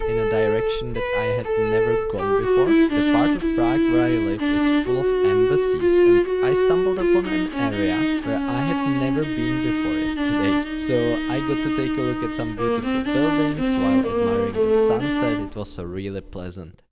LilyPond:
\new Staff \with { instrumentName = "viola" } { \time 4/4 \tempo 4 = 124 a'2 b'4 a'4~ | a'8 g'8 fis'8 e'8 d'4 e'4~ | e'4 d'4 fis'2 | f'4 fis'4. f'8 dis'8 cis'8 |
dis'4 cis'2 dis'4~ | dis'4 d'4 dis'2~ | dis'2 ais8 c'8 d'4 | c'4 ais4 a4 d'4 | }